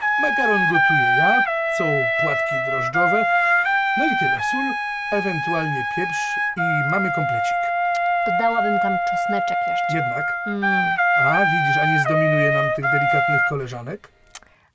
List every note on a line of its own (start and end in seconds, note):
0.00 0.73 G#5
0.73 1.46 G5
1.46 2.92 E5
2.93 3.65 F5
3.65 4.38 G5
4.38 6.56 G#5
6.56 10.59 F5
10.61 10.97 G5
10.97 11.33 F5
11.33 12.05 G5
12.05 12.78 D#5
12.82 13.55 F5